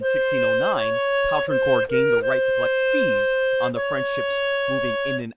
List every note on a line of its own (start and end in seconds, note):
0.00 0.75 C5
0.75 1.48 C#5
1.48 1.85 C5
1.89 2.22 A#4
2.22 3.72 C5
3.74 5.22 C#5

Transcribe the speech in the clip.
1609, Poutrincourt gained the right to collect fees on the French ships moving in and